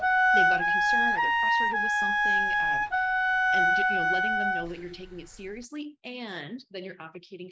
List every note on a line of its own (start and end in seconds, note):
0.00 0.58 F#5
0.58 1.16 G#5
1.16 1.72 A#5
1.72 2.89 G#5
2.90 4.65 F#5